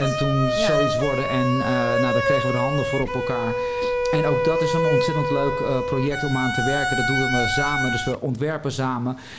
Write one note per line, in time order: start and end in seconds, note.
0.00 1.01 D#5
1.01 3.04 C#5
3.06 6.10 B4
6.10 8.13 F#5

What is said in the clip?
en toen Ja. zoiets worden. En eh, nou, daar kregen we de handen voor op elkaar. En ook dat is een ontzettend leuk project om aan te werken. Dat doen we samen, dus we ontwerpen samen.